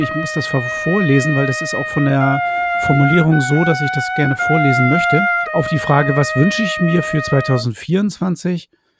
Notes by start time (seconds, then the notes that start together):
0.00 D#5
2.19 F5
3.30 F#5
4.38 F5
5.45 D#5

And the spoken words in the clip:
Ich muss das vorlesen, weil das ist auch von der Formulierung so, dass ich das gerne vorlesen möchte. Auf die Frage, was wünsche ich mir für 2024,